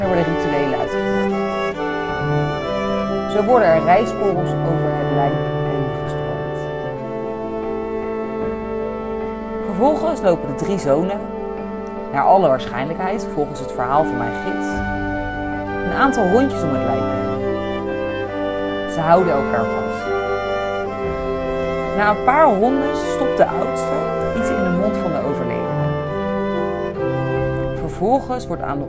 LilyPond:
<<
  \new Staff \with { instrumentName = "clarinet" } { \time 4/4 \tempo 4 = 69 d''4. e''8 fis''4 e''4~ | e''4 d''2. | e''1~ | e''1 |
fis''2 g''4 e''4 | d''8 c''8 d''4 f''2 | e''2 d''4 e''4 | f''8 e''8 d''2 c''4 | }
  \new Staff \with { instrumentName = "violin" } { \time 4/4 a'4 b'8 cis''8 d''2 | cis''4 a'2.~ | a'1~ | a'1~ |
a'2 g'2~ | g'2 c''4 d''4 | c''2 a'8 b'8 c''4~ | c''2 b'4 g'4 | }
  \new Staff \with { instrumentName = "saxophone" } { \time 4/4 fis'4 g'4 a'4 b'8 g'8 | e'8 fis'16 g'16 fis'2. | cis'1~ | cis'1 |
d'2. c'8 d'8 | e'4 d'4 a'4 g'4~ | g'2 f'4 g'4 | c'4 a'4 g'8 f'8 e'4 | }
  \new Staff \with { instrumentName = "double bass" } { \time 4/4 d'4 g4 d'8 d8 g4 | a4 d2. | a1~ | a1 |
d'2 b4 c'4~ | c'4 b4 a4 b4 | c'2 d'4 c'8 ais8 | a8 g8 f8 d8 g4 c4 | }
>>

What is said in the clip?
er worden rituelen uitgevoerd. Zo worden er rijstkorrels over het lijk heen gestrooid. Vervolgens lopen de drie zonen, naar alle waarschijnlijkheid volgens het verhaal van mijn gids, een aantal rondjes om het lijk heen. Ze houden elkaar vast. Na een paar rondes stopt de oudste iets in de mond van de overledene. Vervolgens wordt aan de